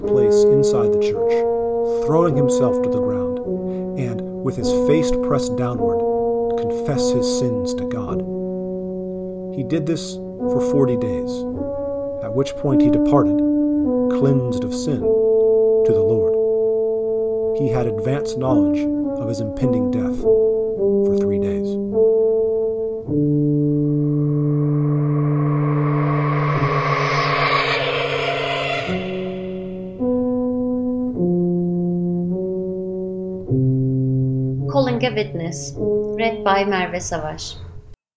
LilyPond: \new Staff \with { instrumentName = "tuba" } { \time 4/4 \tempo 4 = 52 gis4 ais4 b4 fis4 | b4 ais4 b4 fis4~ | fis4 b4 cis'4 d'4 | b4 a2. |
d'8 cis'8 b8 a8 g4 a4 | d2. cis4~ | cis4 fis4 b4 f4 | fis4 c4 cis4 gis4 | }